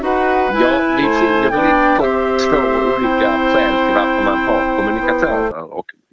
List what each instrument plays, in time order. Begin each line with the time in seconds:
0.00 bassoon D#4, clarinet F#4, oboe B4, flute F#5
0.52 clarinet E4, bassoon E4, flute G#5
1.00 bassoon A3, oboe C5
1.50 bassoon B3, clarinet D4, oboe D5, flute G5
1.99 bassoon C4, clarinet G4, oboe C5, flute E5
2.99 clarinet E4, flute G5
5.00 bassoon B3
5.28 bassoon A3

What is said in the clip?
Ja, vi skiljer väl på två olika skäl till varför man har kommunikatörer och